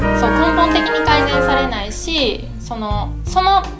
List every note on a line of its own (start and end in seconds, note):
0.00 0.43 G3
0.00 1.07 D#4
0.00 0.65 A#4
0.00 0.21 D#5
0.23 0.45 C#5
0.45 0.84 G#3
0.45 0.87 C5
0.65 1.08 G#4
0.84 1.27 D#3
0.84 1.29 A#4
1.07 1.28 C#4
1.07 1.29 G4
1.29 1.73 F3
1.29 1.73 C4
1.29 1.72 F4
1.29 1.71 G#4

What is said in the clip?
そう根本的に改善されないしそのその